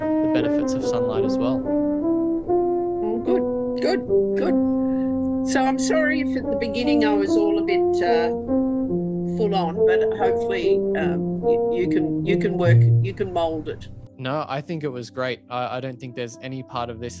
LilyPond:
\new Staff \with { instrumentName = "tuba" } { \time 4/4 \tempo 4 = 147 dis'4 d'8 c'8 b8. g16 c'4 | d'4 e'4 f'2 | b2 g4 c'4~ | c'2.~ c'8. cis'16~ |
cis'8. d'4 e'4 f'4 ais16~ | ais8. c'4 f2~ f16 | a4 ais4 g4 f4 | ais4 dis4 f4 ais,4 | }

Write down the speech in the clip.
the benefits of sunlight as well good, good, good. So I'm sorry if at the beginning I was all a bit uh, full on, but hopefully um, you, you can you can work you can mold it. no i think it was great i, I don't think there's any part of this